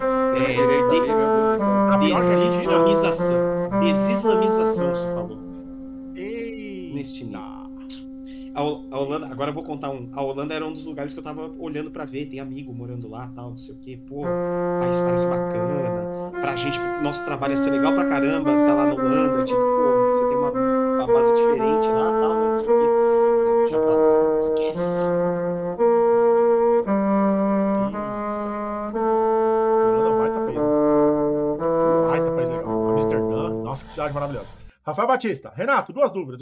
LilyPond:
\new Staff \with { instrumentName = "bassoon" } { \time 4/4 \tempo 4 = 57 c'8 b8 a8 g8 f8 e8 f8 g8 | a8 f8 c'2.~ | c'1~ | c'4. f2 f'8~ |
f'8 cis'4 d'8 c'8 b4 c'8 | ais8 a4 ais4 dis4 f8~ | f8 ais4 g4 gis4 a8~ | a4 d4 e4 a,4 | }